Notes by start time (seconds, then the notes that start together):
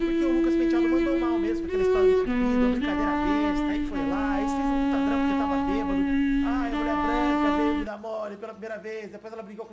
0.00 E4
1.68 F#4
2.25 B3
2.81 D4
3.93 C#4
6.72 D4